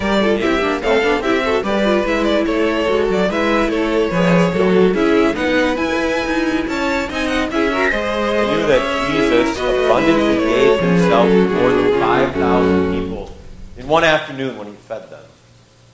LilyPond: <<
  \new Staff \with { instrumentName = "violin" } { \time 4/4 \tempo 4 = 146 d''4 e''4 f''4 e''4 | d''4 e''8 d''8 cis''4. d''8 | e''4 cis''2. | e''4 fis''4 gis''2~ |
gis''16 a''4 gis''8 fis''8 e''4 dis''8.~ | dis''4~ dis''16 e''2 dis''8.~ | dis''16 e''8 dis''8 cis''4. b'8 a'8. | gis'2 fis'2 | }
  \new Staff \with { instrumentName = "violin" } { \time 4/4 ais'8 a'8 g'4 a'4 g'8 a'8 | b'2 a'2 | b'4 a'4 b'4 a'4 | gis'4 b'2.~ |
b'16 cis''4 dis''4 gis'8 ais'8 c''8.~ | c''4~ c''16 cis''4 gis'8 ais'8 b'8.~ | b'4.~ b'16 a'8 gis'4~ gis'16 fis'8~ | fis'4 f'4 cis'2 | }
  \new Staff \with { instrumentName = "viola" } { \time 4/4 g'8 f'8 e'8 d'8 c'8 d'8 e'8 fis'8 | g'8 f'8 e'2 fis'4 | e'2 gis'4 fis'4 | e'4 dis'4 e'2~ |
e'4~ e'16 dis'4 e'8 fis'8 gis'8.~ | gis'2~ gis'16 e'4 fis'8.~ | fis'16 e'4. fis'8 cis'4.~ cis'16 | d'4 cis'8 b8 a2 | }
  \new Staff \with { instrumentName = "cello" } { \time 4/4 g4 c'8 ais8 a8 b8 c'4 | g4 gis4 a4 gis8 fis8 | gis4 a4 f4 fis4 | cis'4 b4 e'4~ e'16 dis'8.~ |
dis'16 cis'4 c'4 cis'4 gis8.~ | gis4~ gis16 cis'2 b8 a16~ | a16 gis4 a4 f8. fis4 | b,4 cis4 fis,2 | }
>>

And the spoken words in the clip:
they gave themselves over to the Lord. The Macedonians knew who their Savior was. They knew that Jesus abundantly gave himself to more than 5,000 people in one afternoon when he fed them.